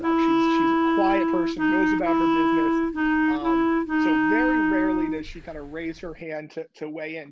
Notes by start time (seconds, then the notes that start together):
0.00 E4
1.55 D#4
2.02 E4
2.92 D#4
3.40 E4
3.86 D#4